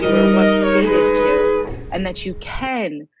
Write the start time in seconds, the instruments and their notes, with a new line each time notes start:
0.00 double bass G3, viola D#4, clarinet A#4, violin D#5
0.62 violin C#5
0.83 double bass G#3, clarinet G#4, violin B4